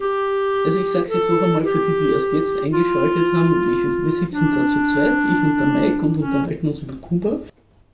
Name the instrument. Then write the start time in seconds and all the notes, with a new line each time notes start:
clarinet
0.00 G4
1.08 A4
1.63 G4
2.69 F4
4.30 D4
6.19 C#4